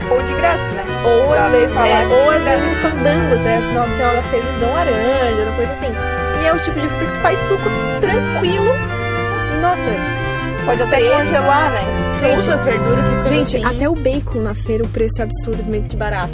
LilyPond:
<<
  \new Staff \with { instrumentName = "violin" } { \time 4/4 \tempo 4 = 142 cis''2 dis''4 b'4 | dis''4 e''4 fis''4 g''4~ | g''4 f''4 e''2~ | e''2 g''2 |
e''2 f''4 g''4 | a''4 f''4 g''2~ | g''4 a''4 g''4 e''4 | d''2 c''2 | }
  \new Staff \with { instrumentName = "oboe" } { \time 4/4 ais'2 b'4 fis'4 | b'2 a'4 g'8 a'8 | b'4 c''2.~ | c''2 d''2 |
c''2. ais'4 | a'4 d''2 c''4~ | c''4. a'8 d''8 b'8 g'4 | a'4 g'8 f'8 e'2 | }
  \new Staff \with { instrumentName = "cello" } { \time 4/4 fis'2. dis'4 | fis'4 e'4. dis'8 e'4~ | e'4 a'4 g'2~ | g'1~ |
g'2 c'4 d'8 e'8 | f'2. e'8 f'8 | g'8 e'8 a'8 f'8 d'4 c'4~ | c'4 b4 g2 | }
  \new Staff \with { instrumentName = "double bass" } { \time 4/4 fis2 b4 b,4 | a4 gis4 fis4 e4~ | e4 a8 b8 c'2~ | c'2 b2 |
c'4 ais4 a4 g4 | f4 ais2 c'8 d'8 | e'8 c'8 f'4 b8 g8 c'4 | f4 g4 c2 | }
>>